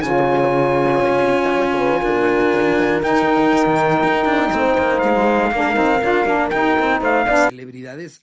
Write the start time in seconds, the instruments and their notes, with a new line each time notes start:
0.00 cello C#3, saxophone F4, horn C#5, trumpet G#5
1.00 cello C#4
1.77 horn B4
2.00 cello D4, horn A#4
3.01 saxophone D#4, cello D#4, trumpet G5
3.66 cello D#3
4.03 cello D#4
4.24 cello D4
4.51 cello C4, horn C5
4.77 cello A#3
4.98 cello G#3, trumpet F5
5.51 cello A#3, saxophone D4, horn A#4
5.73 cello C4, saxophone D#4
6.01 cello D4, saxophone F4
6.25 cello A#3, saxophone D4
6.49 saxophone D#4, cello D#4, trumpet G5
6.79 cello C4
6.99 cello A3, horn C5, trumpet F5
7.25 cello B3, saxophone D4, horn D5